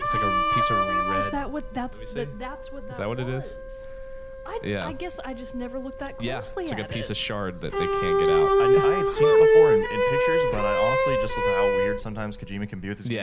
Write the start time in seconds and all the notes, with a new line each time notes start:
0.00 D5
1.38 C5
7.72 G4
9.15 A4
9.83 B4
10.58 C5
11.28 B4